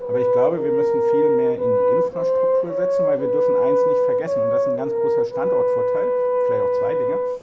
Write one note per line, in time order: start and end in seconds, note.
0.00 0.53 B4
0.53 1.57 A#4
1.57 2.10 B4
2.13 2.66 C5
2.66 3.19 C#5
3.19 4.25 B4
4.25 4.78 C#5
4.78 5.30 A#4
5.30 7.41 B4